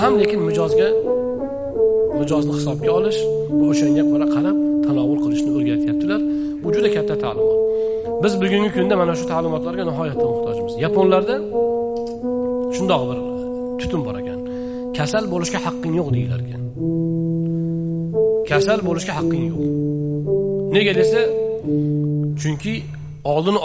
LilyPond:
\new Staff \with { instrumentName = "tuba" } { \time 4/4 \tempo 4 = 86 gis4 a8 b8 cis'8 a8 d'16 d8. | a4 d'2.~ | d'4. gis4 a4 ais8~ | ais8 b2 ais4 gis8~ |
gis8 ais4 b2~ b8~ | b2. b,4 | e2 a8 g8 fis8 e8 | d4 g4 a4 d4 | }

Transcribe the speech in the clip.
ham lekin mijozga mijozni hisobga olish va o'shanga qarab tanovul qilishni o'rgatyaptilar. Bu juda katta ta'limot. Biz bugungi kunda mana shu ta'limotlarga nihoyatda muhtojmiz. Yaponlarda shundoq bir tutun bor ekan. Kasal bo'lishga haqqing yo'q deyilar ekan. Kasal bo'lishga haqqing yo'q. Nega desa chunki oldini